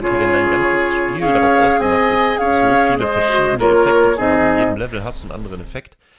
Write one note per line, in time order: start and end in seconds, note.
0.00 1.20 C#3
0.00 1.19 F4
0.00 1.20 G#4
0.00 1.20 C#5
1.19 1.78 C#4
1.19 3.27 G#4
1.19 1.79 C#5
1.19 1.79 F5
1.78 2.37 C4
1.78 2.39 D#5
1.78 2.38 G#5
2.38 2.98 C#4
2.38 2.99 C#5
2.38 2.97 F5
2.98 3.58 G#3
2.98 3.58 C5
2.98 3.57 D#5
3.28 3.57 F#4
3.57 4.18 A#3
3.57 4.16 F4
3.57 4.16 A#4
3.57 4.18 C#5
4.16 4.77 C4
4.16 4.76 D#4
4.16 4.75 G#4
4.16 4.78 D#5